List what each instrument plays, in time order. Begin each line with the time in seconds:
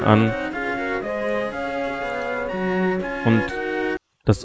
0.00 cello A#3 C#4, horn C#5, trumpet F#5
0.27 cello C4 D#4
0.51 cello C#4 F4, horn G#4, trumpet F5
0.76 cello F#4, horn A#4
1.01 cello G#3 G#4, horn C5, trumpet D#5
1.51 cello C#4, horn C#5, trumpet F5
2.01 cello B3
2.48 cello F#3 F#4, trumpet A#5
3.00 cello C#4 F4, trumpet G#5
3.25 horn B4
3.48 cello D#4 F#4, horn A#4, trumpet F#5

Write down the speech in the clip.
an. Und das